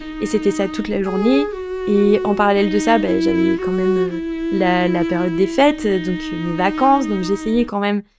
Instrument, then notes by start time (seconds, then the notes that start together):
viola
0.00 D#4
1.04 G#4
1.52 F#4
2.55 D#4
3.06 E4
3.58 F#4
4.10 E4
5.62 D#4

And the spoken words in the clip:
et c'était ça toute la journée. Et en parallèle de ça, ben, j'avais quand même euh, la, période des fêtes, donc euh, mes vacances, donc j'essayais quand même